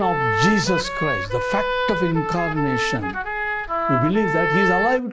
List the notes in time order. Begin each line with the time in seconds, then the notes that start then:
0.00 A4
0.66 B4
0.83 C#5
1.29 B4
2.14 A4
2.36 G#4
2.55 A4
3.02 G#4
3.13 F#4
3.24 G#4
3.67 E4
4.13 A4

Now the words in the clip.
of Jesus Christ the fact of incarnation we believe that is alive